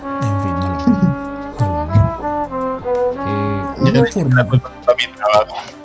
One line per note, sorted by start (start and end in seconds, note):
0.00 1.56 C#4
1.58 1.87 D4
1.87 2.18 E4
2.21 2.49 D4
2.49 2.80 C4
2.83 3.14 B3
3.14 3.76 C#4
3.77 3.93 C4
3.93 4.09 A#3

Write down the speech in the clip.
En fin, no lo hagan. No lo hagan. Eh, Ya un le formato- quita la culpa a mi trabajo.